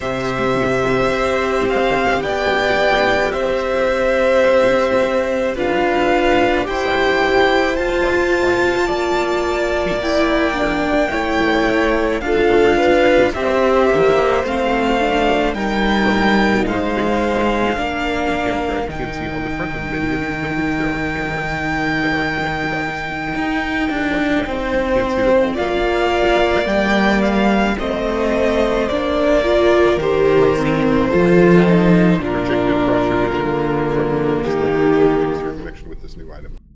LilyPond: <<
  \new Staff \with { instrumentName = "violin" } { \time 4/4 \tempo 4 = 54 e''4. f''8 g''4 e''4~ | e''4 f''4 g''4 a''4~ | a''4 g''2 f''4 | e''4 f''4 g''4 f''4~ |
f''4 g''2.~ | g''2. f''4 | g''8 f''8 dis''4 d''4 c''4~ | c''4 ais'2 g'4 | }
  \new Staff \with { instrumentName = "violin" } { \time 4/4 c''2 d''4 c''4~ | c''4 b'4 c''2 | d''2 cis''4 a'8 b'8 | c''2 ais'4 c''4 |
ais'1~ | ais'2 c''4 d''4~ | d''4 c''4. ais'4. | a'4 f'2 dis'4 | }
  \new Staff \with { instrumentName = "viola" } { \time 4/4 g'1~ | g'4 f'4 g'4 f'4~ | f'4 e'8 d'8 e'4 f'4 | g'4 c'8 d'8 dis'2 |
d'4 dis'2.~ | dis'2. f'4 | ais4 c'4 d'8 f'8 g'8 c'8 | f'8 dis'8 d'4 ais2 | }
  \new Staff \with { instrumentName = "cello" } { \time 4/4 c4 c'4 b4 c'4~ | c'4 d'4 e'4 f'4 | ais2 a4 d'4 | c'8 ais8 a4 g4 gis4 |
ais4 dis2.~ | dis4 dis'8 d'8 c'4 ais4 | g4 a4 ais4 dis4 | f4 ais,4 d4 dis4 | }
>>